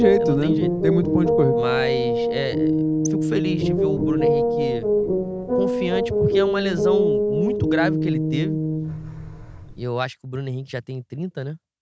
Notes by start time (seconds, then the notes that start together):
0.00 A#3
0.39 D#3
0.60 F3
0.81 G3
1.02 D#3
1.24 A#3
2.52 D#3
3.61 F3
3.76 G3
3.98 D#3
4.19 A#3
4.81 G#3
5.07 F#3
5.48 B3
5.90 A#3
6.09 G#3
6.32 G3
6.76 G#3
7.59 D#3